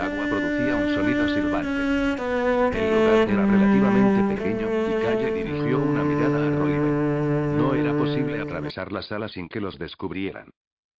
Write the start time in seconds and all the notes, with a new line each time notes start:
0.00 D4
1.63 C#4
2.18 B3
2.73 A3
3.27 G3
4.38 A3
5.46 D3